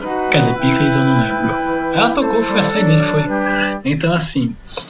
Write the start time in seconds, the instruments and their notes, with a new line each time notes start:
0.00 bassoon D#4, clarinet F#4, oboe B4, flute F#5
0.54 bassoon E4, clarinet E4, flute G5
1.64 bassoon E3
2.20 bassoon A3, oboe A4, flute C5
2.47 bassoon G3
2.72 bassoon F#3, clarinet D4, flute D5
3.26 bassoon G3, oboe G4, flute B4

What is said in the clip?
Quer dizer, Pickles eu não lembro. Ela tocou, foi a saideira, foi. Então, assim,